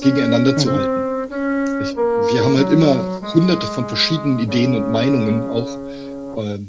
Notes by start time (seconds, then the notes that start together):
0.00 C#4
0.64 C4
1.29 C#4
1.96 A#3
2.56 F#3
3.21 G#3
4.46 C#3